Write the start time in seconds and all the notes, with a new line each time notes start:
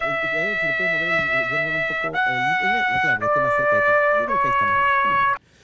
0.00 E5
2.13 F#5
3.20 D5
4.28 C#5